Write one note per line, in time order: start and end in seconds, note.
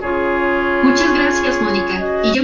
0.00 2.35 C#3
0.00 1.97 F4
0.00 2.34 G#4
0.00 1.96 C#5
1.97 2.35 F#4
1.97 2.35 D#5